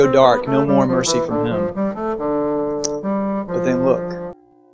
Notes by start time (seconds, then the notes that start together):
0.01 C4
0.19 B3
0.46 A3
0.66 G3
0.87 F3
1.05 E3
1.29 D3
1.49 F3
1.75 G3
1.94 A3
2.17 D3
3.02 G3
3.47 F3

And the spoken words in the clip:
go dark. No more mercy from him. But then look